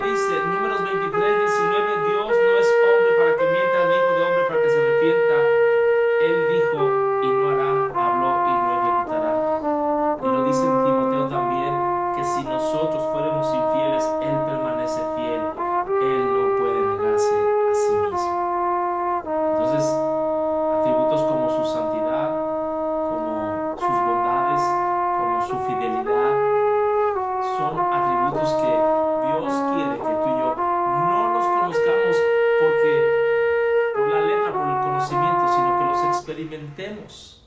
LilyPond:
\new Staff \with { instrumentName = "trombone" } { \time 4/4 \tempo 4 = 53 g'4 gis'4 ais'4 c''4 | ais'2 g'4 f'4 | dis'8 d'8 c'4 f'4 dis'4~ | dis'4.~ dis'16 f'16 g'4 gis'4 |
f'4 dis'2.~ | dis'4 f'4. fis'8 gis'4 | fis'8 f'8 dis'4 cis'8 dis'8 f'4 | ais'2 gis'8 fis'8 f'4 | }